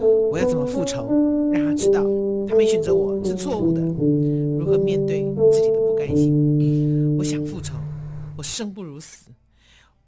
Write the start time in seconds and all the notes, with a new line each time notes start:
0.00 A3
0.39 B3
0.73 C#4
1.07 D4
1.81 G3
2.49 A3
2.86 G3
3.22 F#3
3.59 E3
3.98 D3
4.64 G3
5.37 A3
6.08 D3